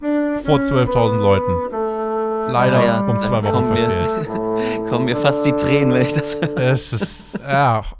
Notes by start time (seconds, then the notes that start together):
0.00 D4
0.43 C#4
0.85 B3
1.71 A3
2.55 G3
3.41 A3
4.25 A2
5.10 D3